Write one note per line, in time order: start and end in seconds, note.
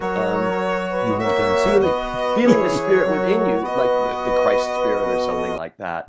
0.00 1.07 F#3
0.00 2.43 F#4
0.00 0.90 A#4
0.00 1.19 C#5
0.90 1.20 B4
1.07 1.23 G#3
1.19 1.81 A#3
1.19 1.81 C#5
1.19 1.80 E5
1.81 2.42 B3
1.81 3.02 B4
1.81 2.41 D#5
2.42 3.02 E3
2.42 3.05 G#4
2.42 3.64 C#5
3.03 3.61 F#3
3.03 5.58 F#4
3.03 3.64 A#4
3.61 4.97 B3
3.61 5.29 B4
3.61 5.58 D#5
5.01 5.58 B2
5.29 5.58 A4